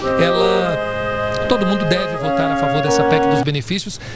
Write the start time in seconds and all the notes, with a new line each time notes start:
0.00 C4 G4 C5 D#5
0.33 A#3
0.62 G#3 G#4
2.18 C#4 C#5 F5
2.83 A#3 C#4 F#5